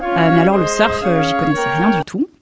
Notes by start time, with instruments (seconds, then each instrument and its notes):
0.00 bassoon C#4, clarinet F4, oboe C#5, flute F5
0.29 clarinet F#4
0.49 bassoon G#3, clarinet G#4, oboe C5, flute D#5
1.01 bassoon C#4, oboe C#5, flute F5
1.51 bassoon A#3, clarinet A#4, flute G5